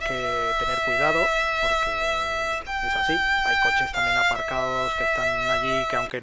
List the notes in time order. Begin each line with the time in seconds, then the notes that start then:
0.00 E5
2.66 G5
3.93 F5
4.35 E5